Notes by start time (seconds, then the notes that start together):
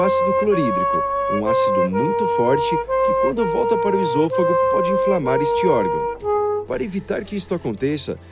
0.00 C5
0.48 C#5
1.42 C5
1.90 A#4
2.87 C5
3.35 A#4
4.29 C5
5.22 A#4
6.20 G#4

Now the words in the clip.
ácido clorídrico, um ácido muito forte que, quando volta para o esôfago, pode inflamar este órgão. Para evitar que isto aconteça,